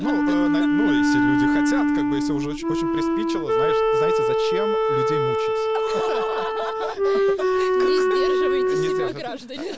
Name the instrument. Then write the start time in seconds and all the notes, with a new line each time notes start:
clarinet
0.00 D4
2.58 E4
3.45 A4
6.96 G4
7.37 F#4